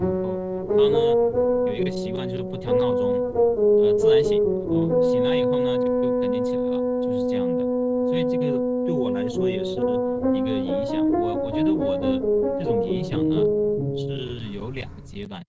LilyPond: \new Staff \with { instrumentName = "tuba" } { \time 4/4 \tempo 4 = 135 fis4. gis8 ais4 b4 | fis2 b4. ais8 | gis4 a8 gis8 fis8 e8 b4~ | b1~ |
b1~ | b4 fis4 b4 c'4 | cis'8 dis'8 f'8 cis'8 dis'8 cis'8 c'8 gis8 | cis'8 ais8 fis8 dis8 gis4 cis4 | }